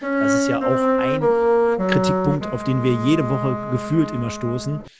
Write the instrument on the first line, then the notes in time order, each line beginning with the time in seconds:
bassoon
0.01 C#4
0.60 C4
1.20 A#3
1.77 F#3
2.40 G#3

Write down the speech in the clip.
Das ist ja auch ein Kritikpunkt, auf den wir jede Woche gefühlt immer stoßen,